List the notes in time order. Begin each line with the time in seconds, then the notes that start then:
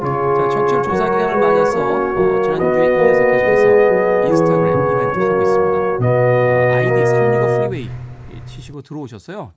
0.00 C#3 F4 G#4 C#5
0.87 F#3 F#4 A#4
1.30 G#3 B4
1.71 A#3 C#4 F#4
2.14 F#3 A#3
2.58 B3 D#5
2.97 A#3
3.44 G#3 G#4
3.88 F#3
4.27 E3 C#5
4.74 C#3
5.14 F#3 A#3 F#4
5.99 B2 B3 D#5
6.86 A#3